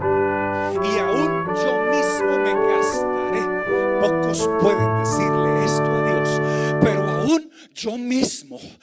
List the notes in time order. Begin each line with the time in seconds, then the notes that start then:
0.00 G3 D4 G4 B4
0.73 F#3 E4 C#5
1.09 E3
1.44 F#3 D4 A4 D5
2.17 G3 G4 B4
2.54 A3 C#5
2.90 B3 F#4 D5
3.28 F#3
3.64 G3 B3 E4
4.01 E3
4.37 A3 C#5
4.77 A2
5.08 D3 F#4 D5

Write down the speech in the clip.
y aún yo mismo me gastaré. Pocos pueden decirle esto a Dios, pero aún yo mismo